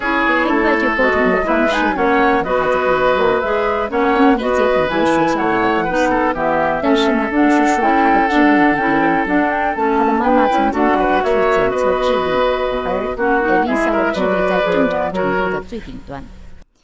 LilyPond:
<<
  \new Staff \with { instrumentName = "flute" } { \time 4/4 \tempo 4 = 123 cis''2 dis''4 e''8 gis''8 | fis''4 dis''2 e''4 | fis''4 dis''4 gis''4 fis''4~ | fis''4 e''2 fis''4 |
g''4 fis''4 g''4 fis''8 g''8 | a''4 g''4 fis''4 e''4 | dis''2. fis''4 | e''4 d''2 cis''4 | }
  \new Staff \with { instrumentName = "oboe" } { \time 4/4 gis'4 a'2 b'4 | cis''4 b'2. | cis''4 b'2 cis''4 | b'8 a'8 g'4 a'2~ |
a'1~ | a'4 b'4 a'8 b'8 cis''4 | b'2. fis'4 | gis'8 ais'8 b'2 ais'4 | }
  \new Staff \with { instrumentName = "clarinet" } { \time 4/4 e'2 fis'4 e'8 dis'8 | cis'4 fis'2 gis'4 | cis'4 fis'4 e'2 | dis'4 b4 cis'4 d'4 |
e'4 d'4 e'4 d'4 | cis'4 d'8 e'8 fis'2~ | fis'2. cis'8 dis'8 | e'4 fis'4 gis'8 b8 fis'4 | }
  \new Staff \with { instrumentName = "bassoon" } { \time 4/4 cis'8 b8 a4 gis8 fis8 gis4 | ais4 b4. ais8 gis4 | ais4 b4 e4 a4 | b4 e4 a4 d'4 |
cis'4 d'4 cis'4 d'4 | a4 b8 cis'8 d'4 ais4 | b2 b,4 ais4 | gis4 fis4 f4 fis4 | }
>>